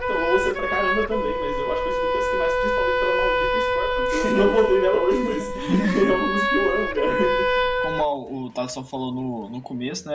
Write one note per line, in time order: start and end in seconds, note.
0.00 0.54 B4
0.54 1.07 C#5
1.10 5.88 B4
5.88 6.95 C#5
6.95 8.03 B4